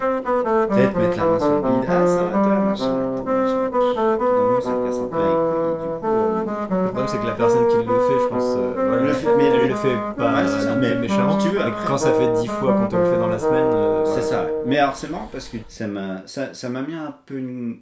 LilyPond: \new Staff \with { instrumentName = "bassoon" } { \time 4/4 \tempo 4 = 130 c'8 b8 a8 g8 f8 e8 d8 c8 | f4 g4 c4 c'4 | b8 a8 b4 b,4 e4~ | e4 a4 gis8 fis8 gis4 |
ais4 b4 b,4 c'4 | ais4 gis4 cis'2 | g4 gis4 dis4 gis8 g8 | f4 dis2. | }